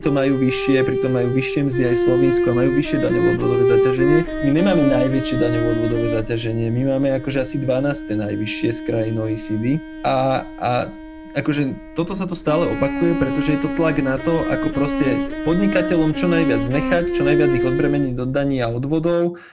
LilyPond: \new Staff \with { instrumentName = "viola" } { \time 4/4 \tempo 4 = 106 g'2. f'4~ | f'4 dis'8 f'8 g'4 f'8 dis'8 | d'4 dis'4. d'8 dis'4~ | dis'1~ |
dis'1~ | dis'2 cis'2~ | cis'4 dis'4 cis'4 dis'4~ | dis'8 cis'4 c'8 f'2 | }